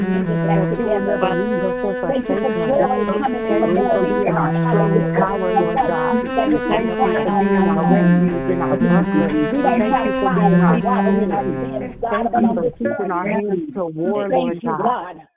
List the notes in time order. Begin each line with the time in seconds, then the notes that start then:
0.00 F#3
0.24 E3
0.74 B3
2.23 A3
2.74 G#3
3.26 A3
3.76 B3
4.26 E3
5.27 A3
5.79 B3
6.26 C4
6.52 B3
6.78 A3
7.27 G3
7.77 F3
8.31 C3
8.80 F3
9.03 G3
9.31 A3
9.55 B3
9.81 C4
10.31 F3
10.80 G3
11.35 C3